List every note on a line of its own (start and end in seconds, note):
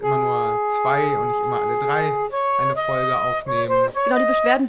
0.00 2.29 G#4
2.29 2.74 C#5
2.74 3.43 D#5
3.44 3.67 C#5
3.67 3.90 C5
3.93 4.13 C#5
4.13 4.59 D#5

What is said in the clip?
immer nur zwei und nicht immer alle drei eine Folge aufnehmen. Genau, die Beschwerden